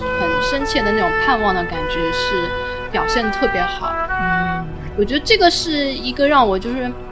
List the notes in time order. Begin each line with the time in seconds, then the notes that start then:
0.00 B4
0.59 A4
1.73 B4
2.92 A4
3.21 G4
3.82 E4
4.08 F#4